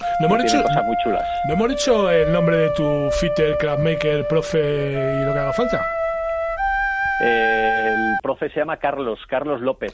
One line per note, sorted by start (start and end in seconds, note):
0.00 1.64 F5
1.64 4.92 D5
4.92 6.56 E5
6.56 8.20 G5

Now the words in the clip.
No hemos dicho- cosas muy chulas. ¿No hemos dicho el nombre de tu fitter, clanmaker, profe y lo que haga falta? Eh, el profe se llama Carlos, Carlos López.